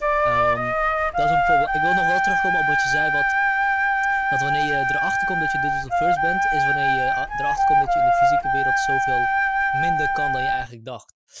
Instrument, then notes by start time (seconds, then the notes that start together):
flute
0.01 D5
0.55 D#5
1.13 F5
1.66 G5
5.89 F5
6.15 G5
7.28 G#5
7.56 G5
7.86 F5
8.42 G5